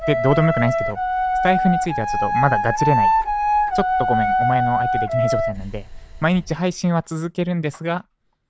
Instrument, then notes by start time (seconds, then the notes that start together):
flute
0.00 E5
0.94 F#5
1.88 G#5
2.77 A5
3.25 G#5
3.69 F#5
5.07 E5